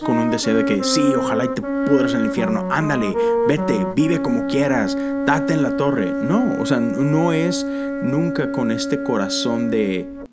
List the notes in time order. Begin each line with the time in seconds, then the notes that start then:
0.00 D#4
0.42 C#4
0.77 C4
1.61 C#4
2.35 F#3
2.78 G#3
3.12 A#3
3.56 F#3
3.96 C#4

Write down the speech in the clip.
con un deseo de que sí, ojalá y te pudras en el infierno, ándale, vete, vive como quieras, date en la torre. No, o sea, no es nunca con este corazón de